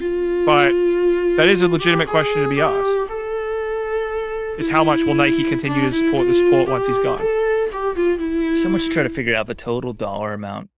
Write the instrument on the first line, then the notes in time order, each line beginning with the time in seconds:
viola
0.00 F4
1.79 G4
2.07 G#4
2.56 G4
3.08 A4
4.60 E4
5.66 D4
5.91 E4
6.16 F4
6.66 G4
7.18 A4
7.72 G4
7.96 F4
8.18 E4